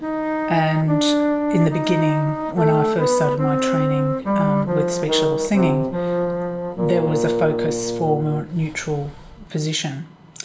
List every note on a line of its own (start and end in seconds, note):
0.00 0.85 D#4
0.86 1.69 D4
1.69 2.54 D#4
2.56 2.97 A3
2.97 3.37 B3
3.37 4.21 C4
4.24 4.65 G3
4.65 5.06 F3
5.06 5.49 D#3
5.52 5.91 C3
5.91 6.75 F3
6.75 8.44 A#2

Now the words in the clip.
And in the beginning, when I first started my training um, with speech level singing, there was a focus for more neutral position.